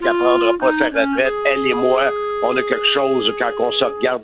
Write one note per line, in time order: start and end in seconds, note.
0.00 0.59 F4
0.59 0.88 D#4
0.91 1.20 C#4
1.21 4.14 G#4